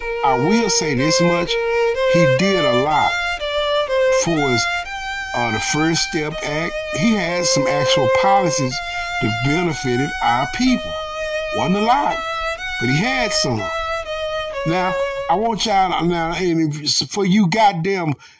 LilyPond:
\new Staff \with { instrumentName = "violin" } { \time 4/4 \tempo 4 = 124 ais'2 c''4 ais'4 | c''4 d''4 f''4 d''4 | c''8. dis''16 f''4 g''2~ | g''4 dis''2 c''4~ |
c''2 f''2 | fis''2 dis''2~ | dis''4 e''4 fis''4 dis''4 | e''4 dis''4 cis''2 | }